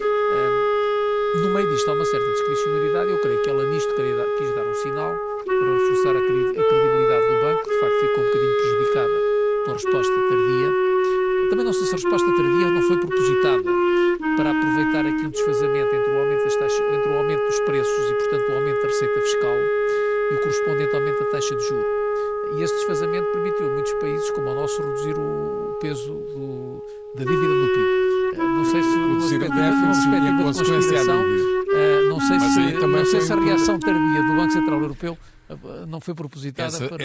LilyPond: \new Staff \with { instrumentName = "clarinet" } { \time 4/4 \tempo 4 = 55 gis'1~ | gis'4 fis'4 a'4 gis'4~ | gis'4 fis'2 f'4 | fis'8 f'8 dis'4 gis'2~ |
gis'1~ | gis'1~ | gis'4 fis'4 e'4 cis'4 | fis'4 g'8 cis'8 fis'8 e'8 dis'4 | }